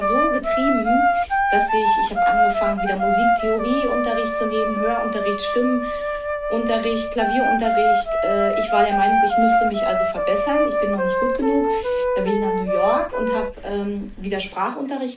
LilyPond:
\new Staff \with { instrumentName = "flute" } { \time 4/4 \tempo 4 = 142 d''4 e''4 f''4 g''4 | a''4 f''4 e''8 f''16 g''16 f''4 | e''8 d''2.~ d''8~ | d''1~ |
d''4 g''4 f''4 e''4~ | e''8 f''8 g''4 f''4 e''4 | d''2 c''4 a'4 | b'4 a'4 d''4 b'4 | }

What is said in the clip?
so getrieben, dass ich, ich habe angefangen, wieder Musiktheorieunterricht zu nehmen, Hörunterricht, Stimmenunterricht, Klavierunterricht. Äh, ich war der Meinung, ich müsste mich also verbessern. Ich bin noch nicht gut genug. Da bin ich nach New York und habe ähm, wieder Sprachunterricht